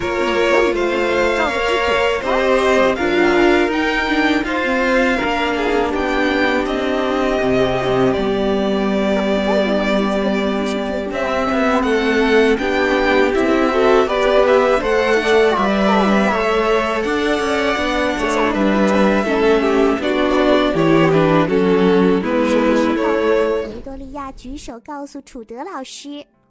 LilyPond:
<<
  \new Staff \with { instrumentName = "violin" } { \time 4/4 \tempo 4 = 81 cis''4 f''2 dis''4 | f''4 g''4 f''2 | g''4 dis''2 d''4~ | d''2. e''4 |
fis''4 g''4 e''4 d''8 e''8 | fis''4 e''2 fis''4~ | fis''4 e''2 d''4 | cis''8 b'8 a'4 b'4 cis''4 | }
  \new Staff \with { instrumentName = "violin" } { \time 4/4 ais'4 c''4 cis''4 c''4 | ais'2 c''4 ais'8 gis'8 | g'1~ | g'1 |
a'4 g'4. a'8 b'4 | c''8 d''4. cis''4 d''4~ | d''8 cis''8 b'4 a'8 g'8 fis'4 | g'4 fis'4 e'2 | }
  \new Staff \with { instrumentName = "viola" } { \time 4/4 f'2 ais'4 g'4 | f'4 dis'8 d'8 dis'16 c'8. d'4~ | d'2 c'4 b4~ | b2. c'4~ |
c'4 d'4 e'8 fis'8 g'4 | a'4 b'4 a'2 | d'2 cis'4 d'4 | e'8 d'8 cis'4 b4 a4 | }
  \new Staff \with { instrumentName = "cello" } { \time 4/4 ais4 a4 ais4 c'4 | d'4 dis'4 f'4 ais4 | b4 c'4 c4 g4~ | g2. c'8 b8 |
a4 b4 c'4 b4 | a4 g4 a4 d'8 cis'8 | b8 a8 g4 a4 b4 | e4 fis4 gis4 a4 | }
>>